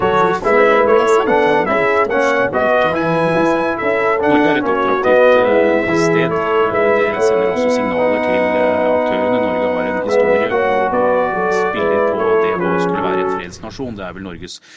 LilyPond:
<<
  \new Staff \with { instrumentName = "trumpet" } { \time 4/4 \tempo 4 = 143 cis''4 e''4 cis''4 fis''4 | e''4 fis''4 dis''4 gis''4~ | gis''4 e''4 fis''4 cis''4 | dis''4 e''2 cis''4 |
e''4 fis''2.~ | fis''1 | e''4 fis''4 d''2~ | d''4 cis''4 b'8. a'4~ a'16 | }
  \new Staff \with { instrumentName = "horn" } { \time 4/4 a'4 b'4. a'4. | gis'4 cis''4 b'2~ | b'4 a'2 fis'4~ | fis'4 e'4 gis'4 a'4 |
b'4 cis''4 b'2~ | b'1~ | b'4 cis''4 b'4 a'4 | b'4 a'4 gis'4 fis'4 | }
  \new Staff \with { instrumentName = "trombone" } { \time 4/4 fis'4 e'2 d'4 | e'4 cis'4 fis'4 e'4~ | e'2 d'4 cis'4 | b2 e'2~ |
e'2. dis'4~ | dis'1 | b4 fis'2. | e'2 cis'2 | }
  \new Staff \with { instrumentName = "tuba" } { \time 4/4 fis4 gis4 a4 b4 | cis'4 ais4 b4 e4 | e'4 cis'4 d'4 ais4 | b4 gis4 e4 a4 |
gis4 a4 b2~ | b1 | gis4 ais4 b4 fis4 | gis4 a4 f4 fis4 | }
>>